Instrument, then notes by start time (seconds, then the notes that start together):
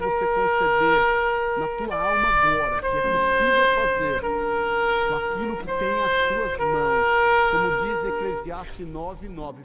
oboe
0.00 A#4
1.90 D5
2.82 C5
4.22 A#4
5.67 C5
6.58 A#4